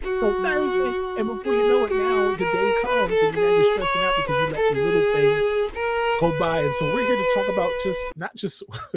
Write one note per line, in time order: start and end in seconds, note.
0.03 1.44 F#4
1.44 1.90 G#4
1.90 2.37 F#4
2.38 2.84 A#4
2.84 3.08 B4
3.09 3.33 A4
3.35 3.81 G#4
3.81 4.26 C#5
4.26 4.50 B4
4.56 4.74 A4
4.74 5.69 G#4
5.74 6.21 A#4
6.21 8.11 B4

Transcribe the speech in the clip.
So mm-hmm. Thursday, and before you know it, now the day comes, and you now you're stressing out because you let the little things go by. And so we're here to talk about just not just